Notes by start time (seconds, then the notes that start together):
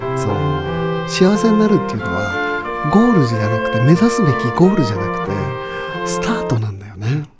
0.00 C3 E4 G4 C5
0.29 D3 F4
0.65 E3 G4
1.30 F3 F4 A4
1.65 G3 A#4
1.96 A3 C4 C5 F5
2.30 D4 F4 A4
2.62 A#3 A#4 D5
3.29 A3 C5
3.93 A#3 A#4 D5
4.30 A3
4.57 G3 D#4 D#5
4.93 F3 F4 D5
5.27 D#3 G4 C5
5.92 F3 F4 A4
6.26 D#4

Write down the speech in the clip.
その幸せになるっていうのはゴールじゃなくて目指すべきゴールじゃなくて、ん。スタートなんだよね。